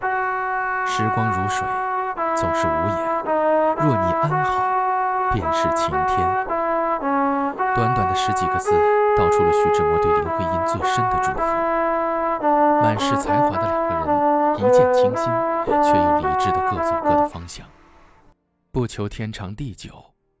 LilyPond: \new Staff \with { instrumentName = "trombone" } { \time 4/4 \tempo 4 = 111 fis'1 | e'2 dis'4 e'4 | fis'2 e'4 fis'4 | e'4 cis'4 fis'2 |
gis'2. e'4 | fis'4 e'2 d'4 | cis'8 d'8 e'4 d'4 b4 | e'4 d'4 fis'4 e'8 d'8 | }